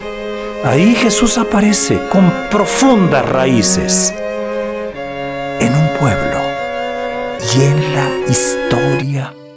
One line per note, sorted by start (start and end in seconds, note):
0.00 1.64 G#3
0.00 2.45 G#4
0.00 1.63 C5
0.00 1.62 D#5
1.62 2.06 C#4
1.62 4.13 C#5
1.62 3.26 F5
2.06 2.45 C4
2.45 2.86 A#3
2.45 4.11 A#4
2.87 3.28 G#3
3.31 4.09 F#3
3.31 4.94 D#5
4.09 4.91 G#3
4.09 7.39 G#4
4.09 4.94 C5
4.93 6.57 C#3
4.93 8.20 C#5
4.93 7.40 F5
6.58 7.38 B3
7.38 7.79 A#3
7.38 8.62 F#4
7.38 8.21 A#5
7.82 8.20 C4
8.20 9.02 C#4
8.20 9.02 B4
8.20 9.03 G#5
8.63 9.03 F4